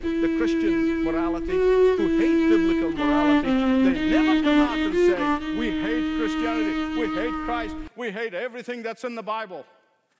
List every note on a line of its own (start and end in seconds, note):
0.03 1.48 E4
1.48 1.97 F#4
1.97 2.96 E4
2.96 3.43 D4
3.43 3.93 C4
3.95 4.43 D#4
4.43 4.68 D4
4.69 4.92 D#4
4.92 5.16 F4
5.17 5.40 D4
5.40 7.86 D#4